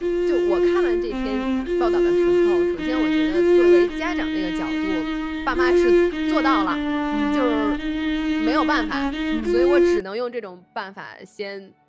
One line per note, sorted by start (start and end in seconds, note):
0.01 1.10 F4
1.10 1.65 C4
1.66 2.77 F4
2.78 3.33 D#4
3.33 3.88 F4
3.89 5.55 D#4
5.55 6.11 F4
6.12 6.67 D#4
6.68 7.78 D4
7.78 8.89 D#4
8.90 9.12 C#4
9.12 9.40 D#4
9.45 10.00 F4